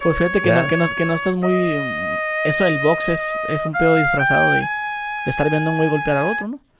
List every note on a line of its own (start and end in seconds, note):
0.00 1.37 C#5
1.41 3.72 D#5
3.73 4.19 F5
4.19 4.60 G5
4.60 6.45 G#5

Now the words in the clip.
Pues fíjate que no, que no, que no estás muy... Eso del box es, es un pedo disfrazado de, de estar viendo a un güey golpear al otro, ¿no?